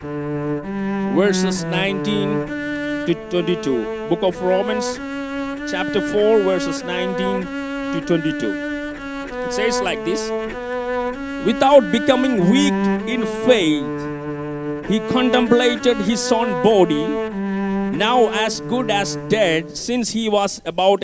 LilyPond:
\new Staff \with { instrumentName = "cello" } { \time 4/4 \tempo 4 = 97 d4 g4 fis8 e8 d4 | d'4 a2 b4 | cis'4 d'4 cis'4 b4 | cis'4 d'4. cis'8 b4 |
a4 b4 cis'4 d'4 | g4 a4 d2 | a4 d'8 cis'8 b4 a4 | g4 a4 d2 | }